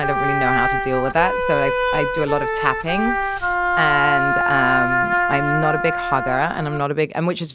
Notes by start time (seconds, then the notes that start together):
0.00 G4
1.15 B4
2.26 A4
2.86 G4
3.40 F4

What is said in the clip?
I don't really know how to deal with that. So I, I do a lot of tapping, and um, I'm not a big hugger, and I'm not a big, and which is